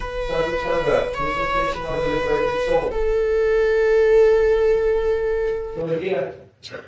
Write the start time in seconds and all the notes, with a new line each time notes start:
0.00 B4
1.14 C#5
1.73 B4
2.90 A4